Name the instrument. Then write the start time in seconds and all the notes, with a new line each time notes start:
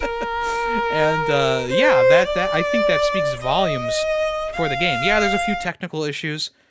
violin
0.00 A#4
1.69 C5
2.24 D5
3.41 D#5
4.52 F5